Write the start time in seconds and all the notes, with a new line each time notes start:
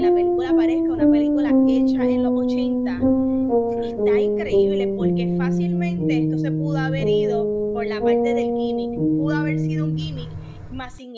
0.00 F4
0.46 E4
0.98 D4
1.47 C4
1.98 B3
3.01 C4
3.49 A#3
3.96 G#3
4.51 G3
4.99 F3
5.98 D#3
7.00 G#3
8.00 A#3
8.96 D#3